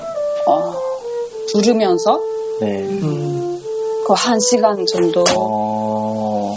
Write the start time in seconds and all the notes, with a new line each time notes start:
0.00 E5
0.15 D5
0.71 C5
1.01 A#4
1.31 A4
2.74 G4
3.06 F4
3.61 A4
4.19 B4
4.74 A4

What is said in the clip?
어, 부르면서, 네. 음, 그한 시간 정도 어.